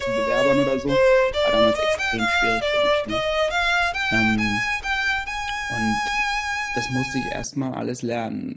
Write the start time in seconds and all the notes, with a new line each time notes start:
0.00 C#5
0.88 C5
1.33 D5
1.75 D#5
1.98 G5
2.18 F5
2.61 D5
3.09 D#5
3.50 F5
3.93 G5
4.38 G#5
4.83 G5
5.26 G#5